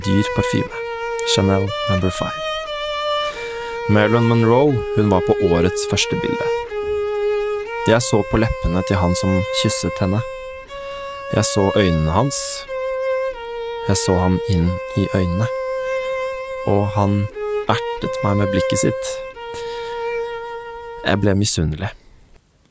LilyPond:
\new Staff \with { instrumentName = "violin" } { \time 4/4 \tempo 4 = 90 b'4 ais'4. d''8 dis''4 | d''4 ais'2 gis'4~ | gis'4 ais'4 gis'4. ais'8 | c''1 |
cis''2. c''4 | ais'2 c''2~ | c''2 gis'8 ais'8 c''4~ | c''4 ais'2. | }